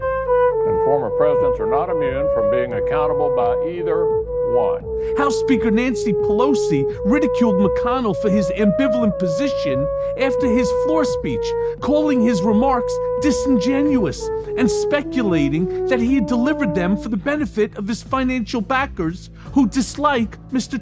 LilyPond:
\new Staff \with { instrumentName = "horn" } { \time 4/4 \tempo 4 = 112 c''8 b'8 a'4 b'4 a'8 b'8 | cis''4 b'2 a'4 | b'4 a'2 gis'4~ | gis'4 b'2 cis''4 |
dis''4 cis''2 b'4~ | b'4 ais'4 b'2~ | b'2~ b'8 a'8 gis'4 | e'4 fis'4 d'2 | }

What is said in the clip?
And former presidents are not immune from being accountable by either one. House Speaker Nancy Pelosi ridiculed McConnell for his ambivalent position after his floor speech, calling his remarks disingenuous and speculating that he had delivered them for the benefit of his financial backers who dislike Mr.